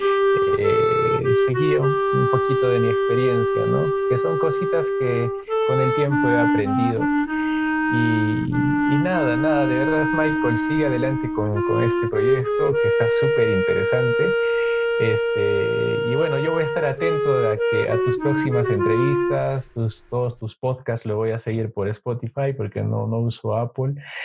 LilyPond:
\new Staff \with { instrumentName = "clarinet" } { \time 4/4 \tempo 4 = 99 g'4 a'4 g'8 fis'8 g'4~ | g'1~ | g'4 a'4 d'4 c'8 d'8 | dis'2 d'4 dis'4~ |
dis'2. f'4 | g'8 gis'8 ais'2.~ | ais'1 | gis'4 ais'8 fis'8 dis'8 gis'16 fis'16 f'4 | }